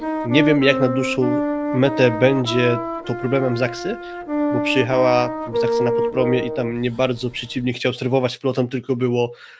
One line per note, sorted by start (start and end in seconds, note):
0.00 0.29 D#4
0.29 0.58 D4
0.58 1.19 C4
1.19 1.80 D4
1.83 2.44 D#4
2.44 3.03 E4
3.03 4.26 F4
4.26 4.87 D4
4.90 5.51 D#4
5.51 6.11 A#3
6.11 6.73 D#3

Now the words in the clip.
Nie wiem, jak na dłuższą metę będzie to problemem Zaksy, bo przyjechała Zaksa na podpromie i tam nie bardzo przeciwnik chciał serwować flotem, tylko było